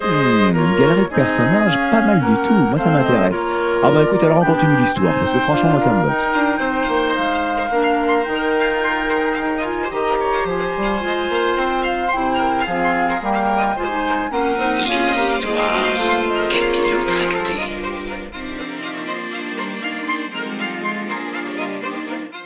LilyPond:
<<
  \new Staff \with { instrumentName = "flute" } { \time 4/4 \tempo 4 = 109 dis''4 cis''4 dis''4 f''4 | fis''4 f''8 dis''8 cis''4 d''4 | g''4 gis''8 g''8 f''4 g''4~ | g''4 f''2 g''4~ |
g''4. gis''8 ais''4 gis''4~ | gis''4 g''8 f''8 g''4 f''4 | g''4 gis''4 fis''4 f''4 | dis''4 f''8 dis''8 cis''4 c''4 | }
  \new Staff \with { instrumentName = "oboe" } { \time 4/4 c''4 ais'4 gis'2 | ais'4 c''4 ais'2 | g'4 c''4. ais'4. | c''2 ais'2~ |
ais'2 dis''8 cis''8 c''4~ | c''2~ c''8 ais'8 gis'4 | ais'4 c''4 ais'4 gis'8 ais'8 | c''2~ c''8 ais'4 a'8 | }
  \new Staff \with { instrumentName = "clarinet" } { \time 4/4 gis'4 f'4 dis'4 cis'4~ | cis'4 c'4 f'2 | d'4 dis'4 f'4 dis'4~ | dis'2 d'4 dis'4~ |
dis'4. f'8 g'2 | f'2 e'4 c'4 | ais4 f'16 dis'8. cis'8 dis'8 f'8 g'8 | gis'8 fis'8 f'2. | }
  \new Staff \with { instrumentName = "bassoon" } { \time 4/4 gis4 ais4 c'4 cis'4 | ais4 a4 ais2 | b4 c'4 d'4 dis'8 d'8 | c'8 ais8 gis4 ais4 dis4~ |
dis4 dis'4 dis4 f8 g8 | gis8 ais8 c'4 c4 f4 | g4 gis4 ais8 c'8 cis'4 | gis4 a4 ais4 f4 | }
>>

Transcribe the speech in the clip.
Hmm, une galerie de personnages, pas mal du tout. Moi, ça m'intéresse. Ah bah écoute, alors on continue l'histoire, parce que franchement, moi, ça me botte. Les histoires capillotractées.